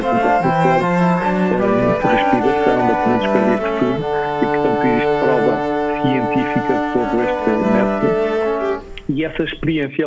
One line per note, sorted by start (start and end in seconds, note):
0.00 0.40 A3
0.00 0.21 C4
0.00 1.60 C5
0.00 0.42 F5
0.21 0.41 D4
0.40 0.80 E3
0.40 0.80 E4
0.40 0.82 G5
0.80 1.20 F3
0.80 0.99 F4
0.80 1.60 A5
0.99 1.19 E4
1.20 1.58 F#3
1.20 1.58 D4
1.58 1.78 G3
1.58 1.98 G4
1.58 2.41 B4
1.58 2.00 D5
1.81 2.01 A3
2.01 2.19 B3
2.01 3.60 D4
2.01 2.38 G5
2.19 2.39 C#4
2.38 2.58 D4
2.38 2.80 A4
2.38 3.18 F#5
2.58 2.78 C#4
2.80 3.00 B3
2.80 3.60 B4
3.00 3.19 A3
3.19 3.57 G3
3.19 4.00 E5
3.57 3.97 A3
3.57 4.00 C#4
3.57 7.20 A4
3.99 6.37 D3
3.99 8.40 D4
3.99 7.60 F#5
6.37 6.97 D4
7.01 7.18 C#4
7.18 7.38 B3
7.18 8.00 B4
7.39 7.59 A3
7.60 7.99 G3
7.60 8.80 E5
7.99 8.79 A3
7.99 8.59 A4
8.43 8.83 C#4
8.59 8.79 G4